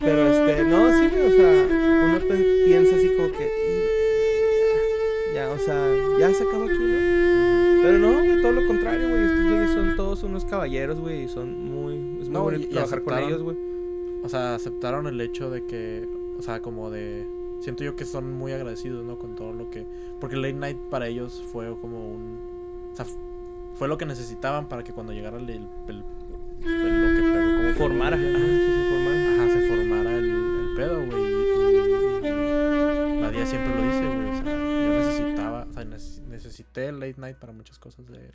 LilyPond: \new Staff \with { instrumentName = "viola" } { \time 4/4 \tempo 4 = 54 d'8 e'8 fis'8 e'8 fis'4 a'4~ | a'4 g'4 f'2 | e'4 f'2.~ | f'1~ |
f'1~ | f'1 | e'4 f'2. | g'4 d'4 c'4 d'4 | }